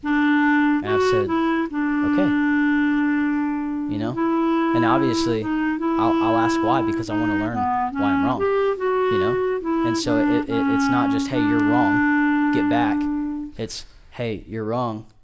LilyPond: \new Staff \with { instrumentName = "clarinet" } { \time 4/4 \tempo 4 = 142 d'2 fis'4 e'4 | d'1~ | d'4.~ d'16 e'2~ e'16~ | e'8. dis'4 e'2~ e'16~ |
e'8. dis'4 b4 cis'4 g'16~ | g'8. fis'2 e'4 d'16~ | d'8. cis'2 d'4~ d'16~ | d'1 | }